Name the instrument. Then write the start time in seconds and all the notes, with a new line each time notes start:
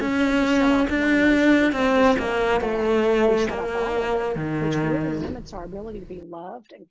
cello
0.00 C#4
0.89 D4
1.72 C4
2.18 A#3
2.60 A3
3.49 A#3
4.35 D#3